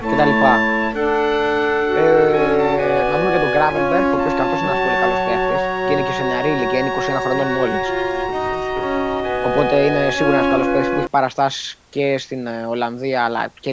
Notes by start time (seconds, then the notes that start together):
0.00 A3 E4 C#5 A5
0.92 D4 A4 F#5
1.84 F#4
2.32 C#4 G#5
2.58 A5
2.77 B3 D5 G#5
3.67 C#4 F4 C#5
4.18 A5
4.62 F#3 F#4
5.53 A#5
7.40 F#4
7.83 F4
8.30 D#4 D#5
8.79 C#4
9.23 B3 G#5
10.13 C#4 F4 C#5
10.62 B4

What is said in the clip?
κτλ. Ε, να δούμε και τον Γκράβενμπεργκ, ο οποίος και αυτός είναι ένας πολύ καλός παίχτης και είναι και σε νεαρή ηλικία, είναι 21 χρονών μόλις. Ακριβώς. Οπότε είναι σίγουρα ένας καλός παίκτη που έχει παραστάσεις και στην ε, Ολλανδία αλλά και